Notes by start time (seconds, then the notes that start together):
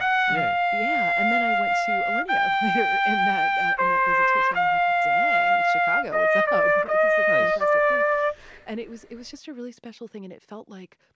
0.00 F#5
0.37 F5
2.28 G5
3.77 C5
4.54 F5
6.11 D#5
6.46 D5
6.87 D#5
7.59 D5